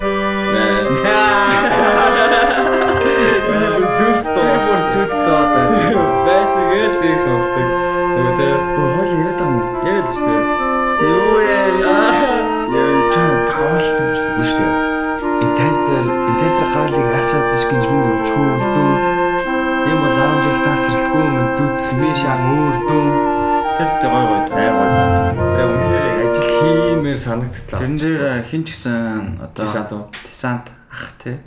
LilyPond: <<
  \new Staff \with { instrumentName = "flute" } { \time 4/4 \tempo 4 = 71 d''4 dis''4 f''4 dis''4~ | dis''8 f''8 g''4 f''4 g''4 | a''1~ | a''4 ais''4 a''8 ais''4 g''8~ |
g''2 ais''4 a''4 | g''2 a''4 g''4~ | g''2 a''4 ais''8 a''8 | g''4 f''4 dis''4 d''4 | }
  \new Staff \with { instrumentName = "oboe" } { \time 4/4 b'4 c''4 d''4 c''4~ | c''8 d''8 dis''4 d''4 c''4~ | c''1 | d''4. dis''4. d''4 |
ais'2. c''4 | d''4 c''2.~ | c''2. ais'4~ | ais'4 c''4 ais'8 a'8 ais'4 | }
  \new Staff \with { instrumentName = "clarinet" } { \time 4/4 g'2 gis'4 g'4 | gis'4 ais'4. gis'8 g'4 | f'1~ | f'4 g'4 f'8 dis'8 f'4 |
dis'2 f'2~ | f'4 e'4 f'4 e'4~ | e'2 f'2 | dis'4 c'4 f'2 | }
  \new Staff \with { instrumentName = "bassoon" } { \time 4/4 g4 c'4 b4 c'8 ais8 | gis4 dis'4 d'4 e'4 | f'4 f2 f'8 e'8 | d'8 c'8 ais8 c'8 d'8 a8 ais4 |
dis4 dis'4 d'4 c'4 | ais4. a8 g8 f8 c'4~ | c'2 f'4 d'4 | dis'4 a4 f4 ais4 | }
>>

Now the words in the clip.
Э Миний бүр сүлд дуу. Тэр бүр сүлд доодаас. байсгээл тэрийг сонсдог. Нөгөө тэ Өө хоол яриад байгаа юм уу? яриад л шүү дээ. Нэ юу вэ? Яа чам паварлсан гэж бодсон. шүү дээ. Интестер интестер гаалыг асаад ш гинжмийн дөрөв чөөлдөө. Ийм бол 10 жил таасралтгүй юм зүтс ми шаан өөр дөм. Тэр тэгтээ гой гой доо. Амар гоё дөө. Бүр яг үнэхээр яг ажил хиймээр санагдтлаа. Тэрэн дээр хин ч гэсэн одоо Десант ах те.